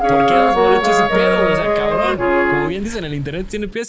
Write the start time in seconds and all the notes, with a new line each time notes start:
0.00 C#4 G#4 C#5 F5
0.28 C4
0.53 A#3 F#4 F#5
0.80 G#3 G#4 F5
1.08 F#3 A#4 D#5
1.60 G#3 G#4
1.89 C5
2.03 F#4
2.15 C#3 F4 G#4 C#5